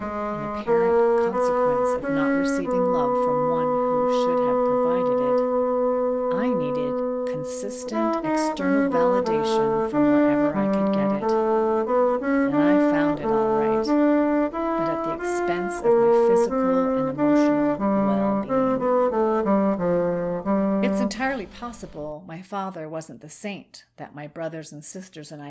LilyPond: \new Staff \with { instrumentName = "bassoon" } { \time 4/4 \tempo 4 = 91 gis4 ais4 b4 cis'4 | b1~ | b1 | e'8 dis'8 cis'8 b8 a4 d'4 |
g4 a4 b8 cis'8 d'4 | a4 d'4 e'4 f'4 | ais4 c'4 d'4 g4 | c'8 b8 a8 g8 f4 g4 | }